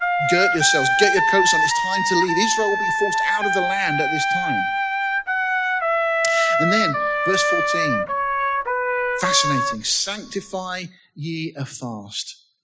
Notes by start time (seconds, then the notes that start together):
0.00 F5
0.59 G5
1.16 A5
1.69 A#5
2.27 A5
3.40 G5
5.25 F#5
5.80 E5
6.93 D5
8.07 C#5
8.65 B4
9.21 C#5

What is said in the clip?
Girt yourselves, get your coats on, it's time to leave. Israel will be forced out of the land at this time. And then, verse 14, fascinating. Sanctify ye a fast.